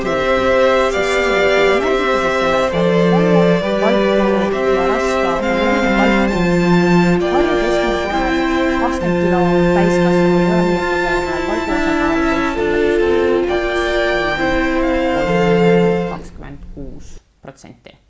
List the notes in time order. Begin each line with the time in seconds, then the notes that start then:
0.00 C4 G4 C5 E5
0.91 B3 D5 F5
1.80 C4 C5 E5
2.71 F3 A4 D5
3.61 G3 G4 B4
4.52 C4 C5 E5
5.39 G#3 C4 F5
5.85 G3
6.27 F4 A5
6.34 F3
7.19 A#3 D5 G5
8.11 C4 E4 C5
9.00 F3 F4 A5
10.79 F4
11.24 E4
11.67 D4 E4 E5
12.13 C#4
12.53 D4 F4 A4
13.00 C4
13.47 A#3 D5 G5
14.36 C4 E4 C5
14.82 F5
15.25 F3 A4